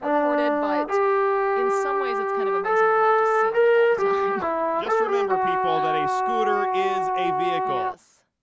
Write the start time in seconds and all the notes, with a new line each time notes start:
0.02 D4
0.88 G4
2.64 A4
3.53 A#4
3.97 G4
4.41 E4
4.87 A4
5.07 G4
5.29 F#4